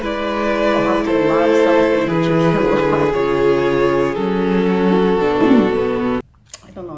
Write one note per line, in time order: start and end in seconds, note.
0.00 1.05 G#3
0.00 3.12 E4
0.00 1.03 B4
0.00 1.06 D5
1.05 2.07 A3
1.05 2.06 A4
1.05 2.09 C5
2.06 2.59 E3
2.06 4.65 G#4
2.06 3.12 B4
2.61 3.13 D3
3.12 4.16 C#3
3.12 4.16 F4
3.12 4.14 C#5
4.14 5.17 F#3
4.14 5.19 C#4
4.14 6.21 A4
4.68 6.21 F#4
5.17 6.21 B2
5.17 5.71 D4
5.71 6.21 B3